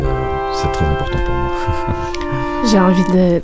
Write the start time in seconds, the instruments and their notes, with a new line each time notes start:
0.00 bassoon E4, clarinet G4, oboe C5, flute G5
1.05 clarinet F4, bassoon F4, flute A5
1.58 bassoon E4
2.12 bassoon D4, oboe D5, flute A#5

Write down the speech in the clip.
euh, c'est très important pour moi. J'ai envie de,